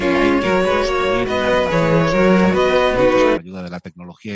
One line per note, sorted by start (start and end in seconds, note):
0.00 0.20 A#3
0.00 0.42 C#4
0.00 0.42 F4
0.00 1.25 C#5
0.22 0.43 G#3
0.42 0.64 F#3
0.42 1.68 F#4
0.42 0.63 A#4
0.64 0.84 G#3
0.64 0.86 B4
0.84 1.26 A#3
0.84 1.25 C#5
1.25 1.69 B3
1.25 2.10 B4
1.25 1.69 D#5
1.68 2.12 E3
1.68 2.10 G#4
1.68 2.55 C#5
2.11 2.54 F#3
2.11 2.95 F#4
2.11 2.53 A#4
2.53 3.17 B3
2.53 2.95 B4
2.53 2.95 D#5
2.95 3.37 D#4
2.95 3.37 F#4
2.95 3.37 B4
3.18 3.37 A3